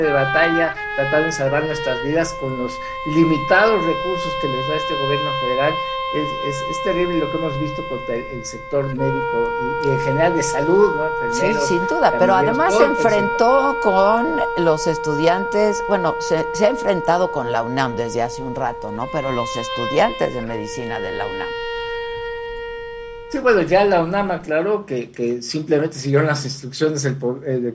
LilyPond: \new Staff \with { instrumentName = "oboe" } { \time 4/4 \tempo 4 = 82 g'4 gis'4 ais'4 c''4~ | c''1~ | c''1~ | c''16 ais'2.~ ais'8.~ |
ais'1~ | ais'1~ | ais'2 c''2 | ais'1 | }